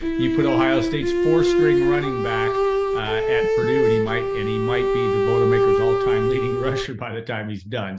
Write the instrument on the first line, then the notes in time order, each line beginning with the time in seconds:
viola
0.01 E4
1.02 F4
2.01 G4
3.06 A4
4.07 G4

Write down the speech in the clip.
you put Ohio State's four string running back uh, at Purdue, and he might and he might be the Boilermakers all-time leading rusher by the time he's done.